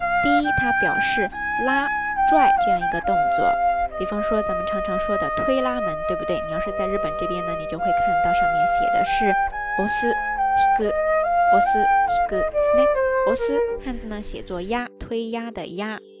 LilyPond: \new Staff \with { instrumentName = "flute" } { \time 4/4 \tempo 4 = 139 f''4 g''2 gis''4~ | gis''4 g''4 f''8 g''16 gis''16 f''4~ | f''4 dis''2.~ | dis''1~ |
dis''2 f''2~ | f''4 g''4 gis''2 | g''4 dis''4 f''4 g''4 | f''8 dis''8 d''4 c''4 ais'4 | }